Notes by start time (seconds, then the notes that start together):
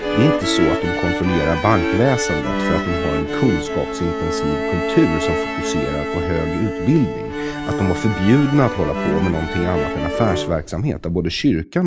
0.00 B3 D4 G#4 D5
0.40 C#4 E4 A4 E5
0.78 D4 F#5
0.85 D4
1.22 B3 B4 G5
1.62 C#4 E4 A4
2.00 D4 F#5
2.42 G3 B4 E5
2.85 A3 C#4 A4
3.25 D3 D4 F#5
3.65 A3 C#4 E5
7.28 D3 D4 F#5
8.12 D4
8.33 C#4
8.53 B3 B4
8.76 A3
8.93 G3 E5
9.17 F#5 G5
9.32 A3 A4 F#5
9.73 C#4 E5
9.96 D5
10.14 D3 F#4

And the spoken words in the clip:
det är inte så att de kontrollerar bankväsendet för att de har en kunskapsintensiv kultur som fokuserar på hög utbildning. Att de var förbjudna att hålla på med någonting annat än affärsverksamhet av både kyrkan